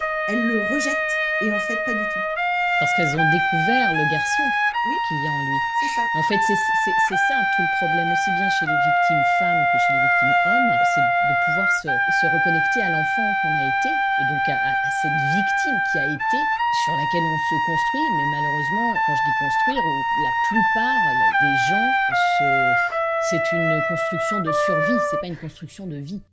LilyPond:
\new Staff \with { instrumentName = "trumpet" } { \time 4/4 \tempo 4 = 76 dis''2. f''4 | g''4 gis''4 ais''2 | a''4 g''2 f''4~ | f''2. g''4~ |
g''1~ | g''8 a''8 ais''2. | a''4 ais''4 a''4 g''4 | f''4 e''2 d''4 | }